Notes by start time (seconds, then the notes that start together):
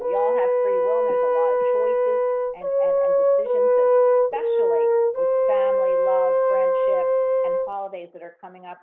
0.00 B4
2.60 C#5
3.45 B4
4.32 A#4
5.14 C5